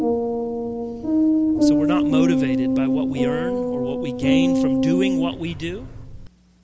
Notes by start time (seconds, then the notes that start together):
0.00 A#3
1.03 D#4
1.57 D4
2.09 C4
3.16 B3
4.22 C4